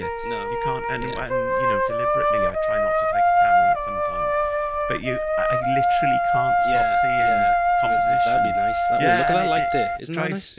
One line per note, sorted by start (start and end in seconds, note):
0.00 1.25 A#4
1.28 1.89 C5
1.89 2.51 D5
2.52 3.12 D#5
3.12 3.74 F5
3.74 4.99 D5
5.03 5.61 D#5
5.61 9.99 F5